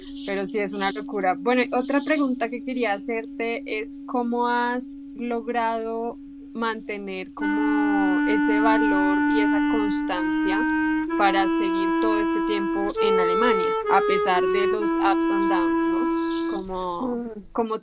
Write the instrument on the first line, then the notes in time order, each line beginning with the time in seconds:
clarinet
0.00 C#4
7.38 D4
10.13 D#4
11.06 E4
12.94 A4
13.83 G#4
14.30 F#4
14.78 E4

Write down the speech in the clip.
pero sí es una locura. Bueno, otra pregunta que quería hacerte es cómo has logrado mantener como ese valor y esa constancia para seguir todo este tiempo en Alemania, a pesar de los ups and downs, ¿no? ¿Cómo, mm.